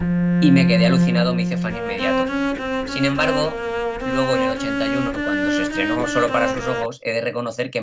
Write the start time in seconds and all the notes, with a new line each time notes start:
0.00 F3
1.71 A#3
1.98 C4
2.27 C#4
2.58 C4
2.87 C#4
3.16 C4
3.44 A#3
4.00 C4
4.57 C#4
5.14 D4
5.70 D#4
6.02 D4
6.28 C4
6.58 A#3